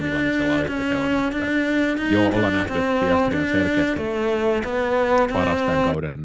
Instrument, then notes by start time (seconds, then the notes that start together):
cello
0.00 D4
0.67 C#4
1.32 D4
1.97 D#4
2.34 D4
2.68 C4
3.31 D4
3.97 A3
4.63 B3
5.29 C4